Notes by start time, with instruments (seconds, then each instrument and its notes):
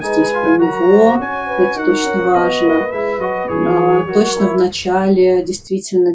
0.00 tuba G#3, trombone D#4, horn B4, trumpet G#5
0.33 trombone F4
0.58 tuba F#3, trombone F#4, horn A#4, trumpet A#5
0.91 horn C5
1.19 tuba C#4, horn C#5, trumpet G#5
1.47 horn B4
1.75 tuba D#4, horn A#4, trumpet F#5
2.03 tuba C#4
2.33 tuba B3, horn B4, trumpet D#5
2.63 tuba A#3
2.91 tuba G#3, trombone E4, trumpet E5
3.18 tuba F#3, trombone F#4, trumpet D#5
3.47 tuba E3, trombone G#4, trumpet C#5
4.04 tuba F#3, trombone F#4, horn A#4
4.38 trombone E4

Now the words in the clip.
здесь про него, и это точно важно. А, точно в начале действительно